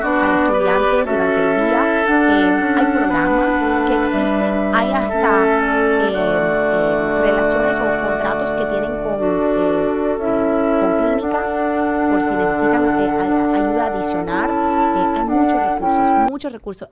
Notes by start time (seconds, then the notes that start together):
0.00 B3 D4 F#4 D5
0.53 G4 B4
1.03 C#4 F#4 A4 E5
1.55 E4
2.04 D4 F#5
2.59 C#4
3.08 B3 B4
3.59 A3
4.11 G3 E5
5.08 A3 C#4 A4
5.60 D5
6.12 D3 A3 F#4
9.17 D4 F#4 A4
10.17 C#4 E4 E5
11.20 D4 F#5
12.23 D3
13.26 D4
14.25 C#4 E4 A5
15.26 D4 F#5
15.78 C#4 E4 G5